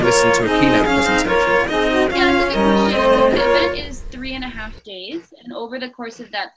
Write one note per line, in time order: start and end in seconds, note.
0.00 0.43 A#3
0.00 0.42 F4
0.00 0.42 A#4
0.00 0.44 C#5
0.42 0.85 C4
0.42 0.84 D#4
0.42 1.24 G#4
0.42 0.85 D#5
0.85 1.05 C#4
0.85 1.04 C#4
0.85 1.26 F5
1.04 1.25 C4
1.04 1.25 D#4
1.24 1.68 A#3
1.24 1.67 F4
1.24 1.66 A#4
1.24 1.67 C#5
1.67 2.11 C4
1.67 2.09 D#4
1.67 1.89 G#4
1.67 2.09 D#5
1.89 2.09 F#4
2.09 2.90 C#4
2.09 2.52 C#4
2.09 2.51 F4
2.09 2.51 F5
2.51 2.94 G3
2.51 2.93 A#4
2.51 3.35 D#5
2.90 3.36 A3
2.90 3.32 C4
2.90 3.34 C5
3.34 3.77 A#3
3.34 3.78 F4
3.34 3.76 A#4
3.34 3.77 C#5